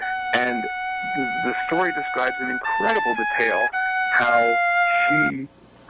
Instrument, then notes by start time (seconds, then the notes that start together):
trumpet
0.00 F#5
2.63 A5
3.16 G#5
3.72 F#5
4.23 F5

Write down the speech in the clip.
and the, the story describes in incredible detail how she